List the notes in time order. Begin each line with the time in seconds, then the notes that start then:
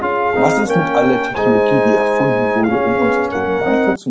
0.00 C#4 F4 G#4 F5
0.35 C4 D#4
0.66 A#3 C#4 A#4 G5
1.34 G#3 D#4 C5 G#5
2.63 C#4 G#4 F5
2.98 B3
3.30 A#3 A#4 F#5
3.63 C4 D#4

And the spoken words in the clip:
Was ist mit all der Technologie, die erfunden wurde, um uns das Leben leichter zu